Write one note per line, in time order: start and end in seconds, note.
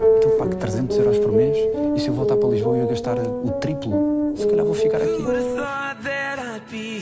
0.00 0.42 A3
0.42 0.86 F#3
0.88 1.30 G#3
1.30 1.73 A3
1.73 2.17 D4
2.18 2.60 G#3
2.60 3.03 A#3
3.03 3.45 B3
3.45 3.89 C#4
3.90 4.34 D4
4.37 4.76 G#3
4.76 5.20 A3
5.24 5.65 B3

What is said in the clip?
então eu pago 300 euros por mês e se eu voltar para Lisboa e eu gastar o triplo, se calhar vou ficar aqui.